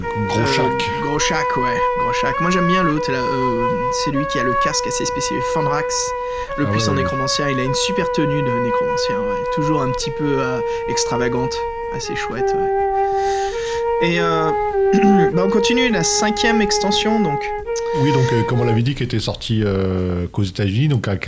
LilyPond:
\new Staff \with { instrumentName = "flute" } { \time 4/4 \tempo 4 = 102 ais'2 b'2 | cis''4 b'2 cis''4 | b'2. cis''4~ | cis''4 b'2.~ |
b'4 ais'2.~ | ais'8 gis'8 g'2 ais'4 | gis'4 g'4 ais'4 gis'4~ | gis'2 ais'4. gis'8 | }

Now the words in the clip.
Gros Shack. Gros Shack, ouais, Gros Shack. Moi j'aime bien l'autre, là, c'est lui qui a le casque assez spécifique, Fandrax, le Ah puissant ouais, nécromancien. Il a une super tenue de nécromancien, ouais. toujours un petit peu extravagante, assez chouette, ouais. Et euh, bah, on continue la cinquième extension, donc. Oui, donc, euh, comme on l'avait dit, qui était sorti euh, qu'aux États-Unis, donc avec